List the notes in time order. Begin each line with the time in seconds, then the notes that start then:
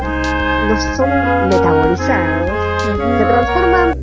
0.00 G#3 D#4 C5 G#5
0.98 C#4 G#4 F5
1.22 B3
1.47 A#3 A#4 F#5
1.96 C4 D#4 G#4 G#5
2.46 G#3 G#4 C5
2.97 C#4 C#5 F5
3.20 C4
3.43 A#3 A#4 F#5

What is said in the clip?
no son metabolizados, se transforman